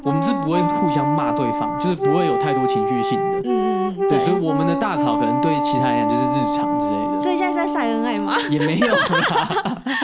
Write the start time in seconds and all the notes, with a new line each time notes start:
0.00 C#4
0.48 D4
1.97 G4
3.42 F#4
3.94 G4
4.41 C#4
4.89 D4